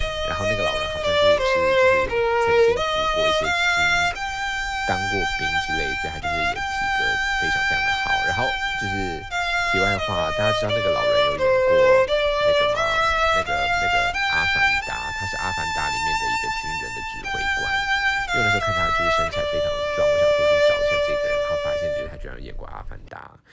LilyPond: \new Staff \with { instrumentName = "violin" } { \time 4/4 \tempo 4 = 87 dis''4. d''8 c''4 ais'4 | dis''4 f''4 g''2~ | g''4 f''8 g''2~ g''8~ | g''4. f''4 dis''4 d''8~ |
d''8 c''4 d''4 e''4 f''8~ | f''8 g''4 a''2~ a''8~ | a''4 g''4. f''8 e''4 | d''1 | }